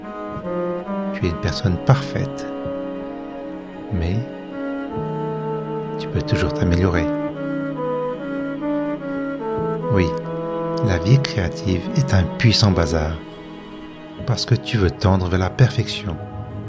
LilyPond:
\new Staff \with { instrumentName = "bassoon" } { \time 4/4 \tempo 4 = 147 gis4 f4 g4 gis4 | cis1~ | cis2. cis'4 | a2. d4~ |
d4 d'4 cis'4 b4 | cis'4 d'4 cis'4 a4 | b4 e2.~ | e4 fis2 b,4 | }